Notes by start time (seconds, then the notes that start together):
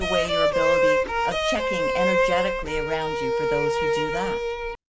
0.00 D#5
0.28 D5
0.52 C5
1.07 A#4
1.31 D#5
1.57 C5
2.66 A#4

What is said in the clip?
away your ability of checking energetically around you for those who do that.